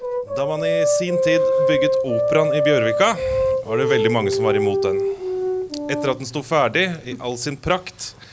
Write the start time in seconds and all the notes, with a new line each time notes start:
0.00 B4
0.27 C#5
0.55 D5
1.06 C5
2.07 D5
3.13 C5
3.66 A4
4.17 G4
5.18 F#4
5.69 D4